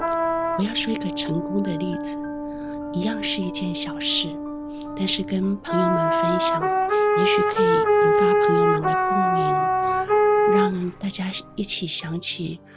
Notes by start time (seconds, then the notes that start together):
0.00 E4
0.61 D4
5.66 E4
6.61 F#4
6.89 G#4
7.55 A4
7.85 G#4
8.83 F#4
10.08 G#4